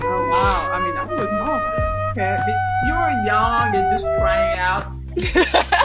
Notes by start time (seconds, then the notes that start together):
0.00 B4
0.52 C#5
1.07 D#5
2.16 F#5
3.50 G#5
3.71 F#5
4.02 E5